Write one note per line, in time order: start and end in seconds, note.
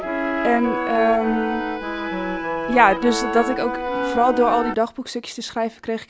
0.00 0.60 C#4
0.00 1.20 E4
0.00 0.60 G#4
0.00 0.59 E5
0.60 0.89 B3
0.60 1.19 C#5
0.60 1.78 F#5
0.90 1.80 A3
1.19 1.79 D#4
1.19 2.67 B4
1.78 2.10 G#3
1.78 3.87 E4
1.78 2.97 G#5
2.10 2.40 F#3
2.41 3.01 E3
2.70 2.83 C#5
2.83 2.98 D#5
2.99 3.57 A3
2.99 3.57 C#5
2.99 4.74 F#5
3.57 4.16 B3
3.57 4.46 B4
3.87 4.16 C#4
4.17 4.74 B2
4.17 4.74 D#4
4.49 4.74 A4